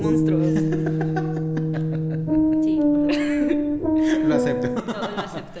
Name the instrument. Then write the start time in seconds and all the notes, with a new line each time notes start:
tuba
0.00 D#3
2.27 D#4
2.76 D4
3.83 D#4
4.31 B3